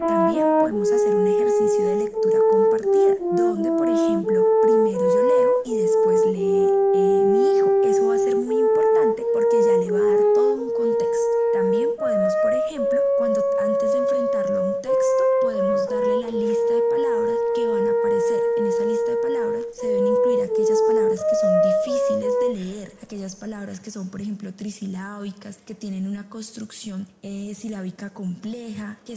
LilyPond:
\new Staff \with { instrumentName = "horn" } { \time 4/4 \tempo 4 = 85 e'8 dis'8 gis'2 a'4 | g'8 f'8 e'4 a'4 b'4 | a'4 g'2. | a'4 ais'4 gis'4 ais'4~ |
ais'4 dis''4 cis''2~ | cis''4 c''4 cis''8 b'8 ais'4~ | ais'1 | b'4 a'4 dis''4 cis''8 b'8 | }